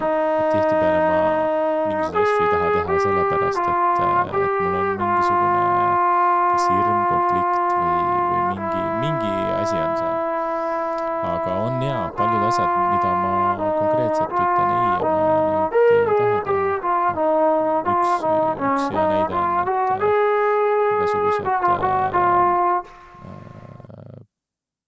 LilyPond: \new Staff \with { instrumentName = "trombone" } { \time 4/4 \tempo 4 = 84 dis'2. gis'4 | g'4 f'4 g'4 f'4~ | f'1 | e'1~ |
e'4 f'2 dis'4 | f'4 dis'4 ais'8 gis'8 g'8 f'8 | dis'4 f'8 dis'8 cis'8 dis'8 f'8 fis'8 | gis'2 fis'16 f'16 fis'8 f'4 | }